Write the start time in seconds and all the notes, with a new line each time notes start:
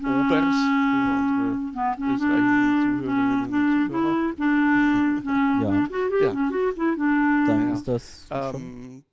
0.00 C#4
1.73 B3
1.97 C#4
2.17 D4
3.03 C#4
3.48 D4
3.89 E4
4.38 D4
5.22 C#4
5.65 D4
5.89 F#4
6.09 G4
6.31 C#4
6.50 F#4
6.76 E4
6.96 D4